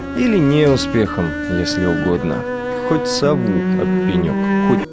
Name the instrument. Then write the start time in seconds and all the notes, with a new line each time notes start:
cello
0.00 C#4
1.06 D4
2.16 B3
3.22 F#3
4.26 G3